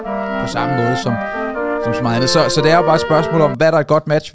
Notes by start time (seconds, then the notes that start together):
0.00 G3 A#3 A#4 E5
0.28 C4
0.49 F3 D4 F5
0.56 A4
0.80 C4
1.02 G3 A#3 G4 D#5
1.32 A3 C4
1.53 A#3 D4 F4 D5
1.81 D#4 G4
2.02 F3 F4 A4 C5
2.54 A#3 A#4 D5
3.05 A3 G4 E5
3.34 G3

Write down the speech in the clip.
På samme måde som, som så meget andet. Så, så det er jo bare et spørgsmål om, hvad der er et godt match,